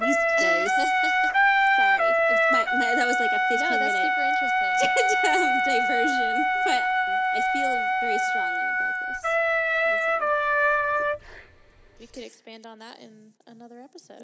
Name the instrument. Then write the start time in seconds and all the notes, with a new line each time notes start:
trumpet
0.00 E5
0.66 F#5
1.33 G5
1.98 E5
2.66 F#5
9.23 E5
10.20 D5